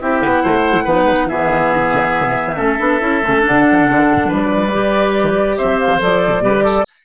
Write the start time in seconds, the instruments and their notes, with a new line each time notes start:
0.00 bassoon C4, clarinet E4, oboe G4, flute E5
0.21 bassoon B3, flute F#5
0.43 bassoon A3, oboe C5
0.83 bassoon B3, clarinet D#4, oboe B4
1.28 bassoon E3, clarinet B3, oboe G#4, flute E5
2.56 bassoon A3, clarinet C#4, oboe A4
2.78 bassoon B3, clarinet D4
3.00 bassoon C#4, clarinet E4
3.22 bassoon A3, clarinet C#4
3.40 clarinet D4
3.46 bassoon D4, flute F#5
3.89 bassoon D3
4.27 bassoon G3, oboe B4, flute D5
4.72 clarinet G4
5.57 bassoon C4, oboe C5, flute E5
5.79 flute F5
5.98 bassoon F3, clarinet A4, flute D5
6.41 bassoon G3, clarinet G4, oboe B4
6.64 oboe A4